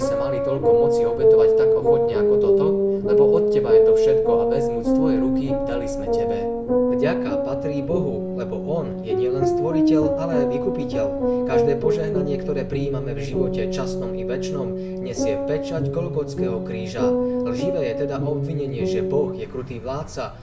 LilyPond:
\new Staff \with { instrumentName = "tuba" } { \time 4/4 \tempo 4 = 99 cis'4 ais4 a4 ais8 gis8 | g4 gis4 a4 ais4 | c'4 cis'4 ais4 b4 | cis'4 fis2 fis'8 f'8 |
dis'8 cis'8 b4 cis'8 b8 ais8 gis8 | fis4 cis4 fis2~ | fis4 cis'4 cis4 fis4 | b4 cis'4 cis4 fis4 | }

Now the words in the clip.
sa mali toľko moci obetovať tak ochotne ako toto? Lebo od teba je to všetko a vezmuť z tvojej ruky dali sme tebe. Vďaka patrí Bohu, lebo On je nielen stvoriteľ, ale aj vykupiteľ. Každé požehnanie, ktoré prijímame v živote časnom i väčšnom, nesie pečať Golgotského kríža. Lživé je teda obvinenie, že Boh je krutý vládca,